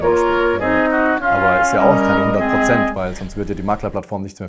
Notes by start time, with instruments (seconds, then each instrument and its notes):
0.00 bassoon A#3, clarinet F4, oboe A#4, flute C#5
0.59 bassoon C4, clarinet D#4, oboe G#4, flute D#5
0.91 oboe F#4
1.18 bassoon C#4, clarinet C#4, oboe F4, flute F5
1.78 bassoon G3, oboe A#4, flute D#5
2.35 bassoon G#3, clarinet C4, oboe G#4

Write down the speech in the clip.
Beispiel. Yeah. Aber ist ja auch keine 100 Prozent, weil sonst würde ja die Maklerplattform nichts mehr